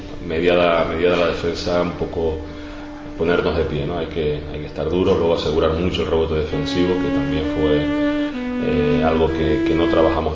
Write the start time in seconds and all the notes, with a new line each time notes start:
0.00 D4
6.50 C#4
7.42 D4
8.32 B3
9.27 E4